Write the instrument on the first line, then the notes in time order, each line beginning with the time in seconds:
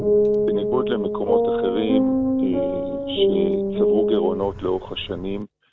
tuba
0.00 G#3
1.26 A#3
1.87 C4
2.52 C#4
3.16 G3
3.74 G#3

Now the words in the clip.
בניגוד למקומות אחרים שצברו גירעונות לאורך השנים,